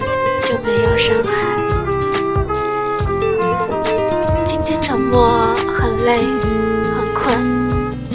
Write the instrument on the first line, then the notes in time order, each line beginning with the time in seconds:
trombone
0.00 C5
0.63 A#4
1.25 G#4
1.84 G4
2.48 G#4
3.06 G4
3.37 F4
3.70 D#4
4.90 G4
6.15 G#4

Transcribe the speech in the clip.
就没有伤害。今天沉默，很累，很困。